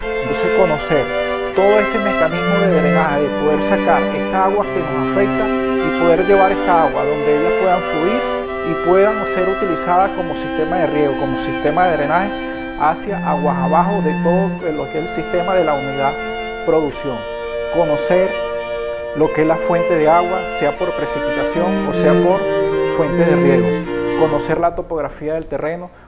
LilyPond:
<<
  \new Staff \with { instrumentName = "violin" } { \time 4/4 \tempo 4 = 78 f''2 e''4 f''8 e''8 | d''2 e''4. f''8 | g''8 f''16 g''16 f''2 e''4~ | e''4 g''2.~ |
g''4 a''2 f''4~ | f''2 d''2~ | d''4 c''4 f''4 d''4 | dis''4 d''8 c''4. ais'4 | }
  \new Staff \with { instrumentName = "violin" } { \time 4/4 c''4 d''4 c''8 e''8 d''8 c''8 | b'2 g'2~ | g'4 c''4 d''4 c''4~ | c''1~ |
c''1~ | c''2 ais'2~ | ais'4 c''2 ais'4~ | ais'8 a'8 ais'4. a'8 f'4 | }
  \new Staff \with { instrumentName = "viola" } { \time 4/4 a'4 g'2 a'4 | d'2 c'2 | d'4 a'4 g'2~ | g'4 e'2.~ |
e'4 f'2.~ | f'1~ | f'1 | dis'8 f'8 g'4 f'8. dis'16 d'4 | }
  \new Staff \with { instrumentName = "cello" } { \time 4/4 a4 b4 c'4 f4 | g2 c4 c'4 | b4 a4 b4 c'4~ | c'1~ |
c'4 f2 a4~ | a2 ais2~ | ais4 a2 ais8 d'8 | g8 f8 dis4 f4 ais,4 | }
>>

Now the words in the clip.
Entonces conocer todo este mecanismo de drenaje, de poder sacar esta agua que nos afecta y poder llevar esta agua donde ellas puedan fluir y puedan ser utilizadas como sistema de riego, como sistema de drenaje hacia aguas abajo de todo lo que es el sistema de la unidad producción. Conocer lo que es la fuente de agua, sea por precipitación o sea por fuentes de riego. Conocer la topografía del terreno,